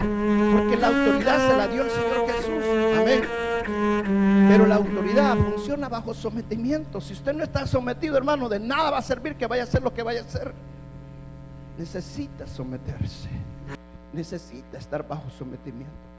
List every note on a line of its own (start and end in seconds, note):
0.00 0.80 G#3
0.80 1.21 C#4
1.24 1.62 C4
1.62 2.42 A#3
2.42 3.23 A3
3.24 3.64 A#3
3.65 4.04 G#3
4.04 4.85 G3
4.89 5.68 G#3
5.68 13.75 C#3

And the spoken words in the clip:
Porque la autoridad se la dio el Señor Jesús. Amén. Pero la autoridad funciona bajo sometimiento. Si usted no está sometido, hermano, de nada va a servir que vaya a hacer lo que vaya a hacer. Necesita someterse. Necesita estar bajo sometimiento.